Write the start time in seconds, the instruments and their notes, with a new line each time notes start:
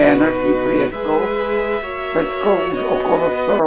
0.00 cello B2, viola D#4, violin F#4 B4
0.91 cello G#3, viola G#4, violin B4 E5
1.80 cello A#3, viola F#4, violin C#5
2.71 cello B3, violin D#5
3.17 violin B4